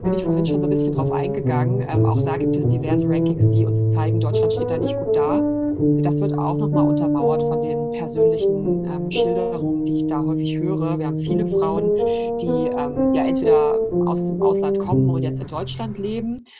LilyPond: \new Staff \with { instrumentName = "tuba" } { \time 4/4 \tempo 4 = 125 fis8 e8 d4 cis4 b,4 | a,8 cis8 d8 b,8 e4 a,4~ | a,4 a8 b8 cis'8 a8 d'4 | d2 d'4 ais4~ |
ais4 a8 g8 f4 ais4 | dis2.~ dis8 f8 | g8 gis8 ais4 b4 c'4 | a4 f4 g4 c4 | }